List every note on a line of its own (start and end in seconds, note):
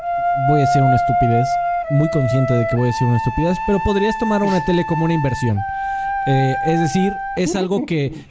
0.00 1.84 F5
1.84 2.75 E5
2.75 5.52 A5
5.54 7.38 G5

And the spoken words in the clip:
Voy a decir una estupidez muy consciente de que voy a decir una estupidez, pero podrías tomar una tele como una inversión. Eh, es decir, es algo que